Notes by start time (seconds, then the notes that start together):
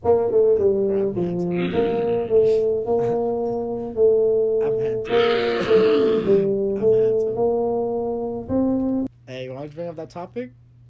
0.04 A#3
0.31 A3
0.58 G3
1.16 F3
1.73 A#3
2.28 A3
2.85 A#3
3.95 A3
5.09 A#3
5.66 A3
6.25 G3
6.80 A3
7.35 A#3
8.48 C4